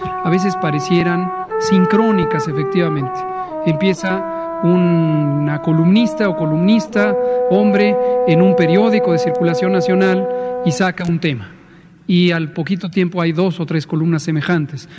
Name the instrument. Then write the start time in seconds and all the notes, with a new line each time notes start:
trombone
0.00 F#4
1.50 A4
2.48 G4
2.99 F#4
3.48 D#4
3.96 E4
5.92 D#4
6.89 B3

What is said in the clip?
a veces parecieran sincrónicas, efectivamente. Empieza una columnista o columnista, hombre, en un periódico de circulación nacional y saca un tema y al poquito tiempo hay dos o tres columnas semejantes.